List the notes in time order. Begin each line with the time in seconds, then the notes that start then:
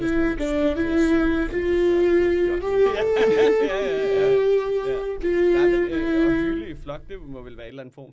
0.00 E4
0.38 D4
0.75 E4
1.51 F4
2.61 G4
2.95 A4
3.68 G4
5.22 F4
5.91 E4